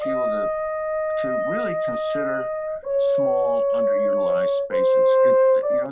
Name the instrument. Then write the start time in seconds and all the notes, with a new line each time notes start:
horn
0.00 D#5
2.83 C#5
4.70 C5
5.62 D5